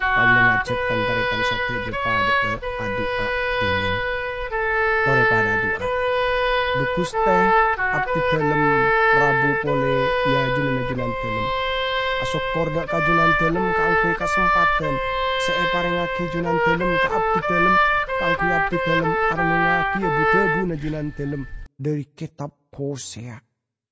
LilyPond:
\new Staff \with { instrumentName = "oboe" } { \time 4/4 \tempo 4 = 93 fis'4 b'2 cis''4 | b'2. a'4~ | a'4 b'2 a'4 | fis'8 b'8 a'2 b'4~ |
b'4 c''2. | d''4 a'4 d''4 c''4~ | c''4. ais'8 c''8 a'8 d''4 | c''8 g'8 c''8 a'8 g'4 a'4 | }